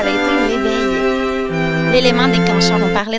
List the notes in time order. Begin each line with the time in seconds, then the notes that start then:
0.00 B3 D4 G4 F5
0.50 C4 E5
1.49 E3 G5
1.99 F3 A4 F5